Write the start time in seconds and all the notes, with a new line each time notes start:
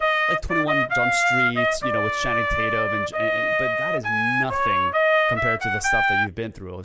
0.00 D#5
0.49 D5
0.67 D#5
0.90 F5
1.55 D#5
1.81 D5
3.12 D#5
4.03 G#5
4.49 C#5
4.93 D#5
5.36 E5
5.60 F#5
5.83 G5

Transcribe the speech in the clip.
like 21 Jump Street, you know, with Channing Tatum and, and but that is nothing compared to the stuff that you've been through.